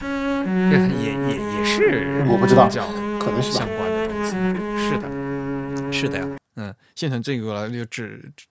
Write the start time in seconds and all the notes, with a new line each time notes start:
0.01 C#4
0.45 F#3
0.92 C#3
1.36 G#3
1.84 C#3
2.26 G3
2.71 G#3
3.65 A3
4.10 G#3
4.32 F#3
4.57 G#3
5.01 C#3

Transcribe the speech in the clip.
对，它也也也是我不知道，可能是相关的东西。是的，是的呀，嗯，现成这个就纸